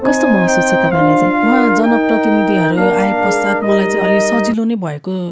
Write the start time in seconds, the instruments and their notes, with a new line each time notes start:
0.00 tuba C4, trombone D#4, horn C5, trumpet G#5
0.48 trumpet G5
0.91 trombone F4, trumpet F5
0.97 tuba D4
1.42 horn A#4
1.83 trombone D#4, tuba D#4, trumpet G5
2.75 tuba A#3, trombone D4, trumpet F5
3.22 tuba G#3
3.62 tuba G3, trombone D#4, trumpet D#5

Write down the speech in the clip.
कस्तो महसुस छ तपाईँलाई चाहिँ? उहाँ जनप्रतिनिधिहरू आए पश्चात मलाई चाहिँ अलिक सजिलो नै भएको